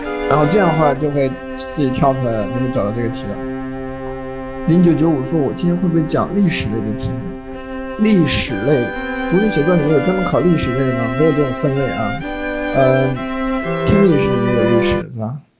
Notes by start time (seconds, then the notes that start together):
0.00 B3 D4 G#4 F5
0.51 G4
0.96 C4 E5
2.84 C3
7.53 C4
8.45 B3 D4 G5
8.93 C4
9.40 D4
9.89 F5
10.32 C4 E5
11.75 F5
12.20 B3 D4 G5
13.14 C4 E5
13.62 E3 G4 C5
14.08 G3 B4 D5
14.56 F4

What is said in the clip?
然后这样的话就会自己跳出来了，就会找到这个题了。零九九五说：“我今天会不会讲历史类的题目？历史类独立写作里面有专门考历史类的吗？没有这种分类啊。嗯，听力史里面有历史是吧？